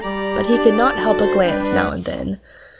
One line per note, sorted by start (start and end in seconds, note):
0.00 0.48 G3
0.00 0.94 G4
0.00 1.19 D5
0.00 0.45 A#5
0.45 0.95 D4
0.45 1.39 A5
0.94 1.42 D3
0.94 1.41 F#4
1.20 1.44 C5
1.40 1.89 D4
1.40 1.90 B4
1.40 1.63 G5
1.46 1.90 G3
1.70 1.90 F#5